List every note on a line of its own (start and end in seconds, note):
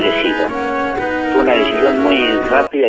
0.00 0.47 G#3
0.00 0.25 E4
0.00 0.48 B4
0.00 0.24 E5
0.24 0.48 D#4
0.24 0.49 G#5
0.47 0.96 A#3
0.47 0.96 C#4
0.47 0.97 C#5
0.47 1.48 F#5
0.98 1.47 B3
0.98 1.47 D#4
0.98 1.23 B4
1.23 1.46 A#4
1.46 1.73 C#4
1.46 1.71 E4
1.46 1.95 G#4
1.46 2.19 E5
1.72 1.95 B3
1.72 1.96 D#4
1.95 2.20 A#3
1.95 2.16 C#4
1.95 2.67 F#4
2.16 2.45 B3
2.16 2.40 D#4
2.16 2.67 D#5
2.46 2.67 A#3
2.46 2.67 C#4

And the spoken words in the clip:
decido. Fue una decisión muy rápida